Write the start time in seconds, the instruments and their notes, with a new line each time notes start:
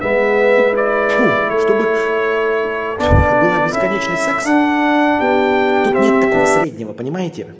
0.00 tuba G#3, trombone B3, horn B4, trumpet E5
0.74 trombone E4, trumpet D5
1.48 tuba A3, horn A4, trumpet C#5
2.97 tuba B3, trombone D4, trumpet D5
3.70 tuba C#4, trombone E4, trumpet E5
4.43 trombone D4, tuba D4, trumpet F#5
5.18 tuba B3, horn G4, trumpet G5
5.93 trombone C4, tuba C4, trumpet E5
6.30 tuba B3, trombone D4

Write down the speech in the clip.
Фу, чтобы был бесконечный секс, тут нет такого среднего, понимаете?